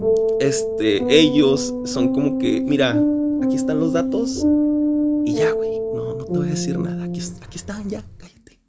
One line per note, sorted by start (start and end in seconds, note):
0.00 0.97 A3
0.98 1.94 B3
1.94 2.90 C4
2.90 3.38 D4
3.38 4.35 C4
4.39 5.33 D4
5.33 6.28 A3
6.28 7.25 F3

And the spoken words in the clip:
este, ellos son como que, mira, aquí están los datos y ya, güey, no, no te voy a decir nada, aquí, aquí están ya, cállate,